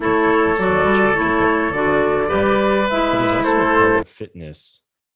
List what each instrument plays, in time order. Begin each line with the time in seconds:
0.00 bassoon A3, clarinet E4, oboe A4, flute C#5
0.58 bassoon F#3, clarinet F#4, flute D5
0.83 bassoon G3
1.14 bassoon A3, clarinet E4, flute C#5
1.72 bassoon D3, clarinet F#4, flute D5
2.26 bassoon G3, clarinet G4, oboe B4
2.89 bassoon G#3, clarinet E4, flute E5
3.43 bassoon A3, oboe A4, flute C5